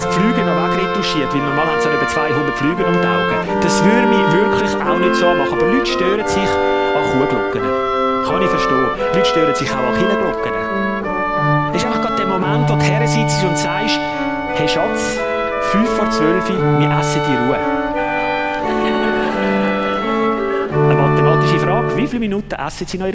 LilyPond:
<<
  \new Staff \with { instrumentName = "oboe" } { \time 4/4 \tempo 4 = 87 c''2 d''2 | c''4 ais'2 c''4 | d''8 dis''8 f''2 e''4 | d''4 e''4 c''4 cis''4 |
d''4 e''4 fis''2~ | fis''2 e''8 d''8 cis''4 | fis''2 g''4 fis''4 | e''2 d''2 | }
  \new Staff \with { instrumentName = "clarinet" } { \time 4/4 a'2 ais'2 | a'4 g'2 f'4~ | f'4 g'2. | a'4 b'4 a'2~ |
a'1~ | a'4 b'2 a'4~ | a'2 b'4 fis'4 | b'4 a'8 g'8 fis'2 | }
  \new Staff \with { instrumentName = "trombone" } { \time 4/4 f'1~ | f'8. dis'16 d'2 c'4 | ais8 c'8 d'2 c'4~ | c'4 b4 e'2 |
d'4. cis'8 d'2~ | d'2 e'2 | d'1~ | d'4 cis'4 a2 | }
  \new Staff \with { instrumentName = "double bass" } { \time 4/4 f2 ais2 | f4 g2 a4 | ais4 b2 c'4 | fis4 gis4 a4. g8 |
fis8 d8 a4 d2 | d'8 cis'8 b8 a8 gis4 a4 | d4 d'8 cis'8 b4 a4 | g4 a4 d2 | }
>>